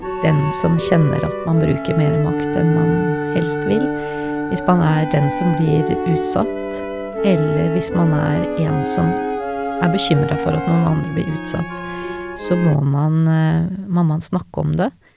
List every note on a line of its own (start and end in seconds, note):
0.00 0.76 F#3
0.00 1.50 F#4
0.00 0.75 C#5
0.00 0.75 A5
0.75 1.49 G3
0.75 1.49 B4
0.75 1.50 D5
1.49 2.23 A3
1.49 2.24 C#4
1.49 4.87 A4
1.49 2.24 E5
2.23 3.73 D3
2.23 7.12 D4
2.23 4.87 F#5
3.73 4.48 D4
4.50 4.86 C#4
4.86 5.61 B3
4.86 5.62 B4
4.86 5.63 G5
5.62 6.37 A3
5.62 6.38 F#4
5.62 6.39 F#5
6.38 7.12 G3
6.38 7.13 B4
6.38 7.90 E5
7.12 7.87 A3
7.12 7.86 C#4
7.12 8.24 A4
7.86 8.63 B3
7.86 8.61 D4
7.86 8.65 D5
8.24 10.12 G#4
8.63 9.36 C4
8.63 9.37 D#4
8.63 9.39 F#5
9.36 10.11 C#4
9.36 11.24 C#4
9.36 10.14 F5
10.12 10.87 A#3
10.12 10.49 A#4
10.12 10.89 F#5
10.50 10.87 C5
10.87 12.01 F3
10.87 12.37 C#5
10.87 12.74 G#5
11.25 11.62 D#4
11.66 12.39 F4
12.01 12.37 F#3
12.37 12.74 G#3
12.37 12.74 D#4
12.37 12.74 C5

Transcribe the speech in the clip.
den som kjenner at man bruker mer makt enn man helst vil. Hvis man er den som blir utsatt, eller hvis man er en som er bekymra for at noen andre blir utsatt, så må man, eh, må man, snakke om det.